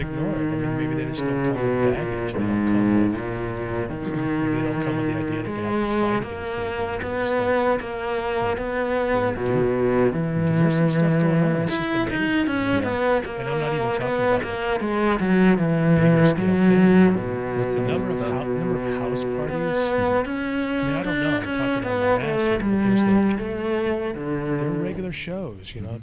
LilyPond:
\new Staff \with { instrumentName = "cello" } { \time 4/4 \tempo 4 = 77 dis4. cis8 b,8 ais,8 gis,4 | ais,4 dis2 gis4 | ais4 b4 ais4 b4 | b,4 e2 e'8 dis'8 |
cis'8 b8 ais4 b8 ais8 gis8 fis8 | e4 fis4 b,2~ | b,4 b4 cis'4 d'8 cis'8 | b8 a8 g4 a4 d4 | }